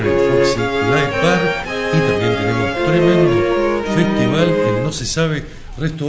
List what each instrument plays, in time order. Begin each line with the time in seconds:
0.00 cello C#3, viola F4, violin G#4 C#5
0.55 cello C#4, viola G#4, violin C#5 F5
1.10 cello C4, viola A#4, violin G5
1.37 cello A#3
1.65 cello C4, viola G#4, violin D#5 G#5
2.19 cello C#4, violin F5
2.50 violin C#5
2.73 cello A3, viola F4, violin C5
2.99 violin D#5
3.26 violin A#4 C#5
3.32 cello A#3
3.55 cello G#3
3.83 cello G3, viola D#4, violin D#5
4.37 cello G#3, violin G#4 C5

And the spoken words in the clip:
en el Foxy Live Bar y también tenemos tremendo festival en No se sabe Resto